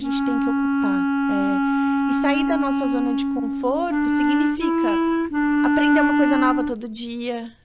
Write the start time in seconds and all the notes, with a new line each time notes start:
0.00 C#4
3.88 D4
4.57 E4
5.30 D4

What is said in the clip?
gente tem que ocupar. É, e sair da nossa zona de conforto significa aprender uma coisa nova todo dia,